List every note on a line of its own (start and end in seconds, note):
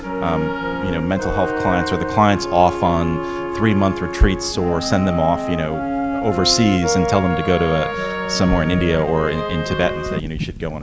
0.00 0.59 F#3
0.00 1.13 C#4
0.00 1.15 A#4
0.00 1.14 A#4
0.59 1.16 F3
1.14 2.29 D#3
1.14 2.28 D#4
1.14 2.29 F#4
1.14 2.27 C5
2.28 4.53 C#3
2.28 4.53 F4
2.28 6.80 G#4
2.28 4.55 C#5
4.53 5.66 G#3
4.53 5.66 C4
4.53 5.67 D#5
5.67 6.26 C#4
5.67 6.23 C#4
5.67 7.93 F5
6.23 6.79 C4
6.23 6.80 F4
6.80 7.39 A#3
6.80 9.06 A#4
6.80 9.05 C#5
7.40 7.95 G#3
7.95 9.07 F#3
7.95 10.20 D#5
9.05 10.20 G#3
9.05 9.64 G#4
9.05 10.19 C5
9.65 10.20 F#4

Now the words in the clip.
um, you know, mental health clients or the clients off on three month retreats or send them off, you know, overseas and tell them to go to a, somewhere in India or in, in, Tibet and say, you know, you should go on